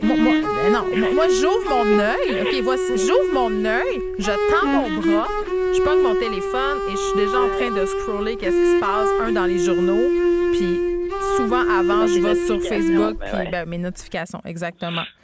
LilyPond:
\new Staff \with { instrumentName = "viola" } { \time 4/4 \tempo 4 = 146 dis'4 gis'4 fis'2 | gis'4 fis'2.~ | fis'2~ fis'16 gis'4 cis'8 dis'16~ | dis'16 e'8 gis'8 fis'2 g'8.~ |
g'1~ | g'8 f'4 g'4 f'4.~ | f'2. g'4 | f'2. e'4 | }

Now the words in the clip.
Moi, moi non, moi, j'ouvre mon œil. OK, voici, j'ouvre mon œil, je tends mon bras, je pogne mon téléphone et je suis déjà en train de scroller qu'est-ce qui se passe, un dans les journaux, puis souvent avant, je vais sur Facebook, puis ben, mes notifications, exactement.